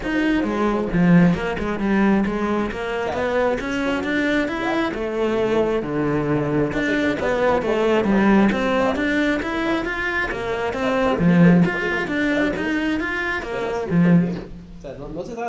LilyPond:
\new Staff \with { instrumentName = "cello" } { \time 4/4 \tempo 4 = 134 dis'4 gis4 f4 ais8 gis8 | g4 gis4 ais4 b4 | cis'4 d'4 e'4 a4~ | a4 d2 d'4 |
b4 a4 g4 c'4 | d'4 e'4 f'4 ais4 | c'4 f4 f'4 d'4 | dis'4 f'4 ais4 f4 | }